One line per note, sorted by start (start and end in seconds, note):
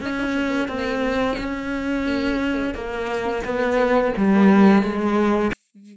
0.00 0.68 C#4
0.68 1.37 C4
1.38 2.74 C#4
2.74 3.43 A#3
3.44 4.13 B3
4.16 4.82 G3
4.82 5.51 G#3